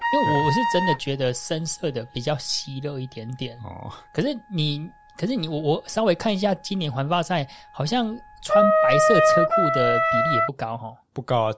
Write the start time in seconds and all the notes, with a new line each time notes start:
0.00 A#5
0.97 G#5
8.49 D#5
9.50 E5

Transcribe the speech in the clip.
因为我是真的觉得深色的比较吸热一点点哦。可是你，可是你，我我稍微看一下今年环发赛，好像。穿白色车裤的比例也不高哈，不高啊。